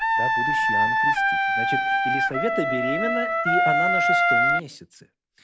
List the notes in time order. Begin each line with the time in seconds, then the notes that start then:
0.00 A5
1.15 G5
2.33 E5
3.45 F5